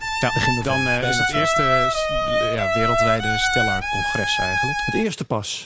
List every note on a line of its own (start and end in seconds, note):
0.00 0.62 A5
0.67 0.99 G#5
1.02 1.32 F#5
1.32 1.93 E5
1.93 2.56 D#5
2.58 3.19 E5
3.19 3.81 F#5
3.81 5.04 G#5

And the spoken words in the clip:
Ja, Begin november, dan eh, is het eerste ja, wereldwijde Stellar congres eigenlijk. Het eerste pas.